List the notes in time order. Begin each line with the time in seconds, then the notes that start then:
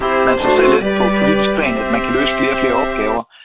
0.00 C4 E4 G4 C5
0.41 A3 D4 F#4
0.60 C4
0.80 G3 G4 B4 D5
1.59 C4 C5 E5